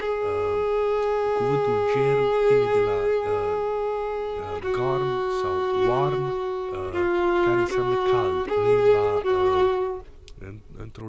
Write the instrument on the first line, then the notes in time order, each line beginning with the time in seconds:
violin
0.00 G#4
4.62 F#4
6.92 F4
7.70 F#4
8.49 G#4
9.23 F#4